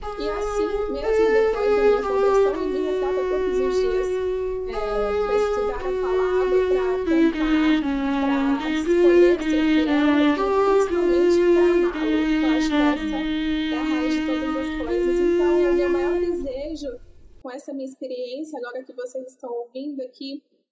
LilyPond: \new Staff \with { instrumentName = "viola" } { \time 4/4 \tempo 4 = 117 gis'2 a'4 gis'4 | g'4 fis'2.~ | fis'4~ fis'16 gis'2 fis'8.~ | fis'4.~ fis'16 e'8 dis'4 cis'8.~ |
cis'8. dis'8 f'4 dis'4 d'8.~ | d'16 g'4 f'2 dis'8.~ | dis'8. d'8 dis'2~ dis'8.~ | dis'4 f'2. | }